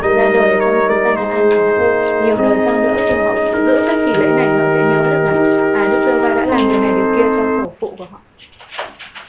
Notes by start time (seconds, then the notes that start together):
0.00 G3 D#4 A#4 D#5
0.60 C#5
0.89 D5
1.16 G#3 G#4 C5
1.77 A#3
2.37 C4 D#5
2.93 C#4
3.52 D#4 A#4
4.12 D#3 G4
5.30 D#4
6.47 C4 A4 C5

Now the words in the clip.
được ra đời ở trong xứ Canaan chẳng hạn nhiều đời sau nữa khi mà họ giữ các kỳ lễ này thì họ sẽ nhớ được là à Đức Giê-hô-va đã làm điều này điều kia cho tổ phụ của họ.